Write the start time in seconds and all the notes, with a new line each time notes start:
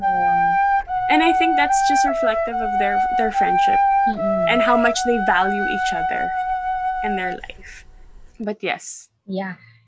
0.00 G5
0.87 F#5
1.68 G5
2.07 E5
2.50 F#5
3.32 G5
4.15 E5
4.94 F#5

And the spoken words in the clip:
Yun. And I think that's just reflective of their their friendship Mm-mm. and how much they value each other in their life. But yes, yeah.